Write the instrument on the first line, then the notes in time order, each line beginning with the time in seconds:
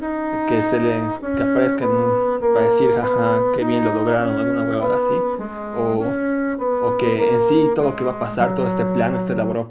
bassoon
0.00 D#4
1.21 C#4
1.79 B3
2.40 A#3
3.00 B3
3.59 D#4
4.18 C#4
4.79 B3
5.37 G#3
5.97 C#4
6.57 B3
7.17 A#3
7.78 G#3
8.37 F#3